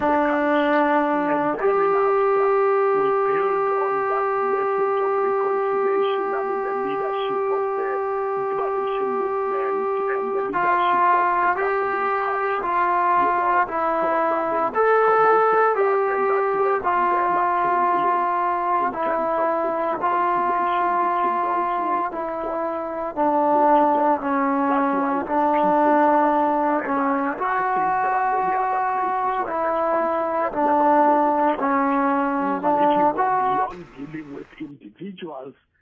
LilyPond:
\new Staff \with { instrumentName = "trombone" } { \time 4/4 \tempo 4 = 57 d'4. g'2~ g'8~ | g'1~ | g'2 f'4 g'4 | f'4 e'4 a'4 g'4 |
f'2 e'4 f'4~ | f'4 e'4 d'4 cis'4 | d'4. cis'8 fis'2 | e'4 d'4 cis'4 d'8 fis'8 | }